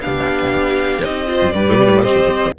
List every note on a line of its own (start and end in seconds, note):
0.00 1.01 B3
0.00 1.02 D4
0.00 1.28 G4
0.00 1.01 F5
1.02 1.54 C4
1.02 1.27 D#4
1.02 1.51 D#5
1.27 1.52 F4
1.27 1.53 C5
1.51 2.03 G3
1.51 2.52 G4
1.51 2.01 B4
1.51 2.01 D5
2.01 2.52 C4
2.01 2.52 C5
2.01 2.52 D#5